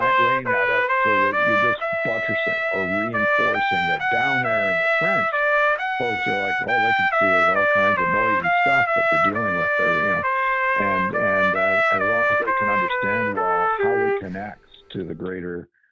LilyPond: \new Staff \with { instrumentName = "trumpet" } { \time 4/4 \tempo 4 = 135 c''4 b'4 c''4 d''4 | e''2. d''4 | g''4 fis''4 e''2 | d''4 fis''2 g''4 |
e''4 d''4 c''4 f''4 | e''4 d''2 c''4~ | c''4 d''4 e''4 d''4 | c''4 b'4 a'4 g'4 | }